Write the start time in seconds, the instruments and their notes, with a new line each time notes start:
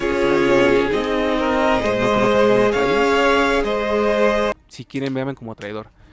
0.00 cello C#4, viola F4, violin G#4 C#5
0.90 cello C4, viola D#4, violin D#5
1.39 violin A#4
1.79 cello G#3, viola G#4, violin C5
2.71 cello C#4, violin C#5 F5
3.63 cello G#3, violin C5 D#5